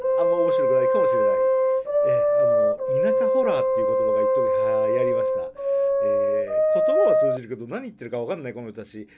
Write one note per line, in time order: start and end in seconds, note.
0.00 1.85 C5
1.85 2.77 D5
2.78 5.55 C5
5.55 6.47 C#5
6.47 7.37 D#5